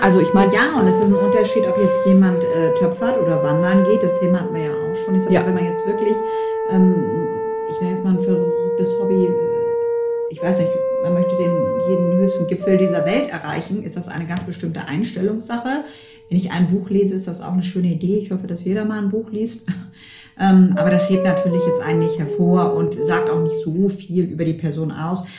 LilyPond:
\new Staff \with { instrumentName = "horn" } { \time 4/4 \tempo 4 = 81 b'4 a'8 b'8 c''4 b'4 | c''2 a'2~ | a'2. ais'4~ | ais'2 c''2~ |
c''4 d''4 a'2~ | a'1~ | a'1 | d''8 cis''8 b'8 a'8 gis'4 a'4 | }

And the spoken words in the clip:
Also ich meine. Ja, und es ist ein Unterschied, ob jetzt jemand äh, töpfert oder wandern geht. Das Thema hatten wir ja auch schon. Ich sage, ja. wenn man jetzt wirklich, ähm, ich nenne jetzt mal ein verrücktes Hobby, äh, ich weiß nicht, man möchte den jeden höchsten Gipfel dieser Welt erreichen, ist das eine ganz bestimmte Einstellungssache. Wenn ich ein Buch lese, ist das auch eine schöne Idee. Ich hoffe, dass jeder mal ein Buch liest. Ähm, aber das hebt natürlich jetzt einen nicht hervor und sagt auch nicht so viel über die Person aus.